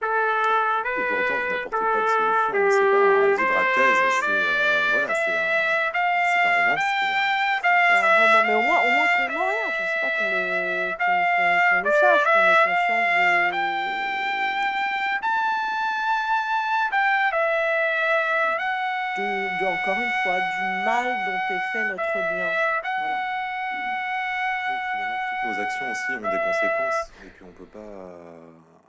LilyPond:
\new Staff \with { instrumentName = "trumpet" } { \time 4/4 \tempo 4 = 71 a'4 b'4 a'4 g'4 | c''4 d''4 e''4 f''4 | g''4 f''8 e''8 f''4 e''4~ | e''4 f''4 d''8 e''8 f''4 |
g''2 a''2 | g''8 e''4. fis''2~ | fis''2 e''4 fis''4~ | fis''2. e''4 | }